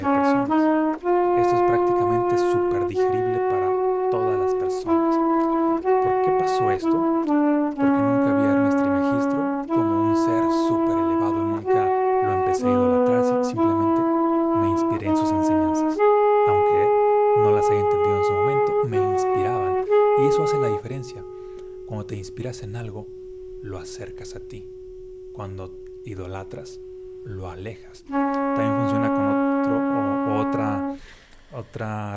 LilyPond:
\new Staff \with { instrumentName = "saxophone" } { \time 4/4 \tempo 4 = 62 cis'8 dis'8 f'2 fis'4~ | fis'4 e'4 fis'4 e'8 d'8 | cis'2 e'2 | fis'4 b4 e'4. dis'8~ |
dis'8 gis'2. fis'8~ | fis'8 gis'4 fis'2~ fis'8~ | fis'1~ | fis'4 cis'2. | }